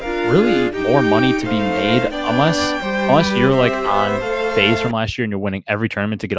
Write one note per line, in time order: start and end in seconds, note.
0.00 0.72 D4
0.00 0.72 F4
0.00 0.35 A#4
0.00 0.70 F5
0.38 0.72 G#4
0.72 2.11 D#4
0.72 1.41 D#4
0.72 1.42 G4
0.72 1.43 G5
1.41 2.10 A3
1.41 2.11 C5
1.41 2.10 F5
2.10 2.80 B3
2.10 2.80 D4
2.10 2.80 D5
2.10 3.49 G5
2.80 3.50 G3
2.80 4.20 G4
2.80 3.15 C5
3.17 3.51 B4
3.50 3.85 C4
3.50 4.90 C5
3.50 4.20 E5
3.86 4.20 B3
4.20 4.90 A3
4.20 4.90 A4
4.20 4.90 F5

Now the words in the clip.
really more money to be made unless unless you're like on FaZe from last year and you're winning every tournament to get